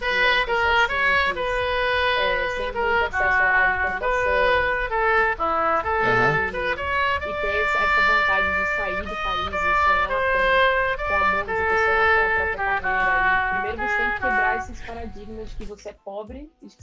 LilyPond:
\new Staff \with { instrumentName = "oboe" } { \time 4/4 \tempo 4 = 131 b'4 ais'4 cis''4 b'4~ | b'2 ais'8. fis'4~ fis'16~ | fis'8. b'2 a'4 e'16~ | e'8. a'4. b'8 cis''4 d''16~ |
d''2.~ d''8. dis''16~ | dis''8. d''4~ d''16 c''2 | d''4 a'2~ a'8 g'8 | fis'2 gis'4 fis'4 | }